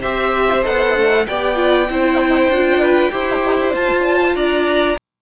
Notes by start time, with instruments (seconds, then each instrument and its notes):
0.00 cello C4, viola G4, violin C5 E5
0.63 cello B3, viola A4, violin F#5
0.96 cello A3
1.26 cello B3, viola G4, violin D5 G5
1.55 viola F4
1.89 cello C4, viola E4, violin C5
2.48 cello D4, viola F4
2.80 violin B4
3.10 cello E4, viola G4, violin C5
3.73 viola F4, cello F4, violin A5
4.35 cello D4, violin D5 A#5